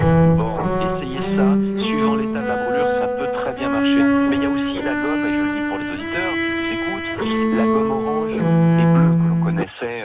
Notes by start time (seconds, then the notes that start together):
0.00 E3
0.62 F#3
1.22 G3
1.81 A3
2.39 B3
3.56 C#4
4.78 D4
5.98 E4
7.20 A3
8.39 E3